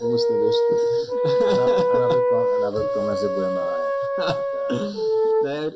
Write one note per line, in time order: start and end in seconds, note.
0.00 1.08 A#4
1.08 2.72 B4
2.72 4.92 C#5
4.94 5.48 A4